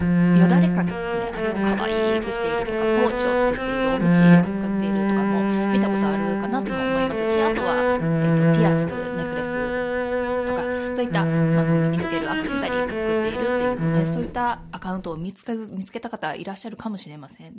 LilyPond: \new Staff \with { instrumentName = "cello" } { \time 4/4 \tempo 4 = 135 f2 ais4 a8 g8 | a4 ais4 a4 b4 | c'4 f4 g2~ | g2. c'4 |
a4 b4 e2 | b1~ | b4 e2 e'8 dis'8 | cis'8 b8 a4 b4 e4 | }